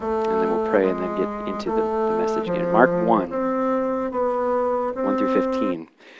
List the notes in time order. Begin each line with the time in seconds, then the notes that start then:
0.00 A3
0.81 G#3
1.66 A3
2.45 F3
3.30 C4
4.11 B3
4.95 C4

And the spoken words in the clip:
and then we'll pray and then get into the, the message again. Mark 1 1 through 15.